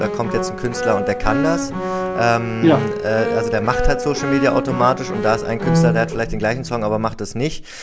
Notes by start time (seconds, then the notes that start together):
0.00 G#3
0.24 F#3
0.73 B3
1.22 C#4
1.71 F#3
2.70 G#3
3.16 A#3
3.66 B3
4.18 C#4
4.68 F#3
5.12 G#3
5.63 E3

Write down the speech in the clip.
da kommt jetzt ein Künstler und der kann das. Ähm, ja. äh, also der macht halt Social Media automatisch und da ist ein Künstler, der hat vielleicht den gleichen Song, aber macht es nicht.